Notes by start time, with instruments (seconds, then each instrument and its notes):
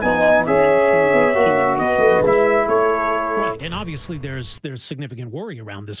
0.00 tuba B3, trombone D#4, horn D#5, trumpet G#5
0.46 tuba C#4, trombone G#4, horn C#5, trumpet E5
1.13 tuba B3
1.34 tuba A#3, trombone F#4
1.78 tuba B3, horn B4, trumpet D#5
1.98 tuba A3
2.21 tuba G#3, trombone E4, trumpet E5
2.67 tuba A3, horn A4, trumpet C#5